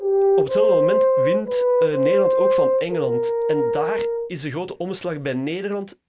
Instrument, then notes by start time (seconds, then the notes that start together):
horn
0.00 G4
0.47 C5
1.45 B4
1.90 C5
2.88 A#4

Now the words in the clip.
op hetzelfde moment wint uh, Nederland ook van Engeland. En daar is de grote omslag bij Nederland.